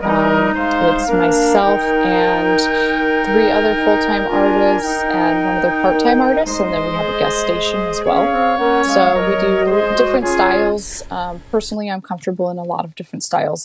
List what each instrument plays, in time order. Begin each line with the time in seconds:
0.00 bassoon G3, clarinet D#4, oboe A#4, flute D#5
0.54 bassoon G#3, oboe C5, flute F5
1.06 bassoon A#3, clarinet D4, oboe A#4
1.61 bassoon D#3, clarinet D#4, flute G5
3.75 bassoon D#4
4.26 bassoon D4, clarinet F4, flute G#5
4.82 bassoon D#4, clarinet D#4, flute G5
5.89 bassoon D#3
6.45 bassoon G#3, oboe C5, flute D#5
6.97 clarinet G#4
8.04 bassoon C#4, oboe C#5, flute F5
8.31 bassoon C4
8.56 bassoon A#3, clarinet C#4, flute F#5
8.85 bassoon G#3, flute F5
9.11 bassoon F#3, clarinet A#4, flute D#5
9.65 bassoon G#3, clarinet G#4, oboe C5
9.94 clarinet F#4
10.19 bassoon C#3, clarinet F4, oboe G#4, flute C#5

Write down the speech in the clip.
Um, it's myself and three other full time artists and one other part time artist, and then we have a guest station as well. So we do different styles. Um, personally, I'm comfortable in a lot of different styles.